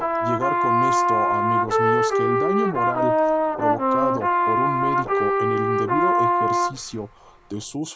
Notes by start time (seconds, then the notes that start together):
0.00 E4
0.41 F4
1.70 A4
2.10 G4
2.74 F4
2.95 D#4
3.59 D4
3.78 C4
4.21 F4
5.07 G4
5.88 F4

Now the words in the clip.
llegar con esto, amigos míos? Que el daño moral provocado por un médico en el indebido ejercicio de sus